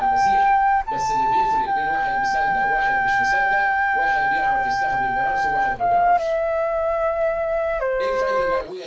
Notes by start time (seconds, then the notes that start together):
0.00 G5
0.86 A5
1.66 G5
5.78 F5
6.18 E5
7.80 C5